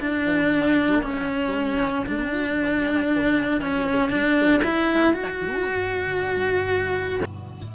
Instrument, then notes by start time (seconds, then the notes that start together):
cello
0.00 D4
1.02 C#4
2.06 D4
3.60 C#4
4.09 D4
4.63 E4
5.13 F#4